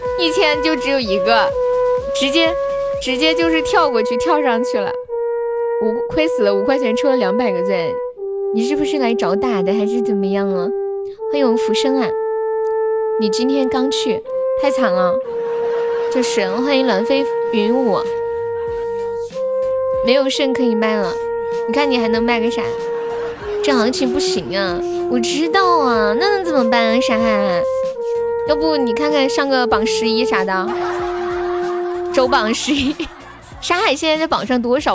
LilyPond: \new Staff \with { instrumentName = "horn" } { \time 4/4 \tempo 4 = 59 b'4 cis''8 b'8 cis''4 b'4~ | b'4 ais'4 b'2 | g'2. a'4~ | a'2 c''4 ais'4~ |
ais'2. c''4 | ais'2. gis'8 fis'8 | f'4 ais'4 c''4. ais'8~ | ais'4 a'4 f'2 | }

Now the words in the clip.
一千就只有一个，直接直接就是跳过去，跳上去了，五亏死了五块钱，抽了两百个钻，你是不是来找打的还是怎么样啊？欢迎浮生啊！你今天刚去，太惨了。这是欢迎鸾飞云舞，没有肾可以卖了，你看你还能卖个啥？这行情不行啊！我知道啊，那能怎么办啊？沙海，要不你看看上个榜十一啥的，周榜十一，沙海现在在榜上多少？